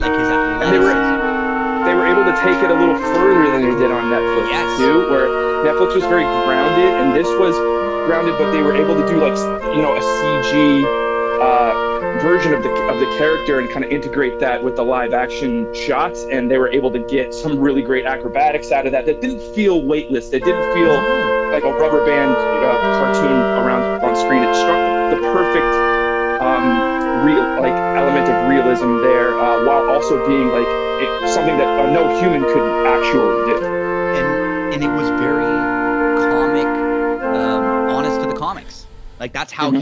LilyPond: <<
  \new Staff \with { instrumentName = "flute" } { \time 4/4 \tempo 4 = 50 ais'4 a'4 ais'8 c''8 cis''4 | dis''4 f''4 d''4 dis''4 | c''4 d''4 c''4 d''4~ | d''1~ |
d''4 c''4 d''4 e''4 | f''4 g''2 f''4 | d''4 dis''4 f''4 dis''8 d''8 | c''4 ais'2 c''4 | }
  \new Staff \with { instrumentName = "oboe" } { \time 4/4 fis'4. f'4 a'8 ais'4~ | ais'4 c''4 ais'2 | c''4. ais'8 a'8 c''4 ais'8~ | ais'1~ |
ais'4 c''4 ais'2 | c''4 d''4 c''8 ais'8 a'4 | ais'4 c''2 ais'4 | a'4 f'2. | }
  \new Staff \with { instrumentName = "clarinet" } { \time 4/4 dis'8 cis'8 c'4 cis'8 dis'8 f'4 | fis'4 f'2 g'4 | f'1~ | f'1~ |
f'2. g'4 | f'2 e'4 f'4~ | f'4 g'4 f'2~ | f'8 dis'8 d'2 c'4 | }
  \new Staff \with { instrumentName = "bassoon" } { \time 4/4 dis2 cis8 c8 ais,4 | ais4 a4 ais8 gis8 g4 | a4 ais4 f8 a8 ais4~ | ais1~ |
ais4 a4 ais8 a8 g4 | a4 ais4 c'4 f4 | ais2 a4 ais4 | f4 ais,4 ais4 a4 | }
>>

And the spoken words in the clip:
Like his they were- athleticism. they were able to take it a little further than they did on Netflix Yes. too, where Netflix was very grounded and this was grounded, but they were able to do like you know a CG uh, version of the of the character and kind of integrate that with the live action shots, and they were able to get some really great acrobatics out of that. That didn't feel weightless. It didn't feel no. like a rubber band uh, cartoon around on screen. It struck the, the perfect um, real like element of realism there, uh, while also being like it, something that uh, no human could actually do. and and it was very comic um honest to the comics like that's how Mhm.